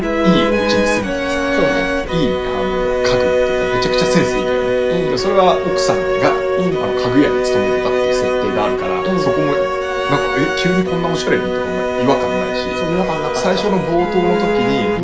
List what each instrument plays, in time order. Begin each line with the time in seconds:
0.00 cello G#3, viola E4, violin B4 E5
0.51 viola D#4, violin G#5
1.01 cello A#3, viola C#4, violin C#5 F#5
2.07 cello B3, viola F#4, violin B4 D#5
5.17 cello A#3, violin C#5
6.71 cello B3, violin B4 D#5
8.77 cello A#3, violin C#5
9.81 violin F#5
10.84 cello B3, violin B4 D#5
12.94 cello A#3
13.97 cello G#3, viola G#4, violin F5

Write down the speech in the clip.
いいお家に住んでてさそうね。いいあの家具っていうかめちゃくちゃセンスいいのよね、うん。でそれは奥さんが、うん。あの家具屋に勤めてたっていう設定があるから、うん。そこもなんかえ急にこんなおしゃれにとかも違和感ないしそう違和感なかった。最初の冒頭の時に、うん。